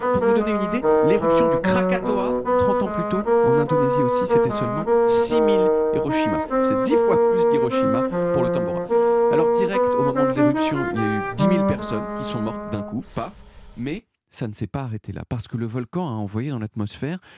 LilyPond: \new Staff \with { instrumentName = "bassoon" } { \time 4/4 \tempo 4 = 148 b8 ais8 gis4 dis4 e4 | fis4 b,4 b4 gis4 | ais4 b4. ais8 gis4 | ais4 dis2 dis'4 |
c'4 ais2 c'4 | f2 ais2 | b4 c'8 d'8 dis'8 f'8 g'4 | g4 gis2. | }